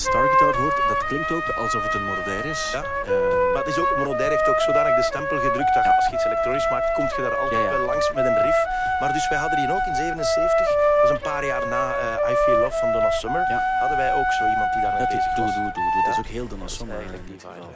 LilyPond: \new Staff \with { instrumentName = "flute" } { \time 4/4 \tempo 4 = 118 c''4 cis''4 dis''2~ | dis''4. cis''8 b'4 cis''4 | dis''4 e''4 cis''4 fis''4 | e''2 cis''4. d''8 |
e''4 fis''2. | e''4 d''4 cis''2 | d''4 e''4 fis''2~ | fis''2. a''4 | }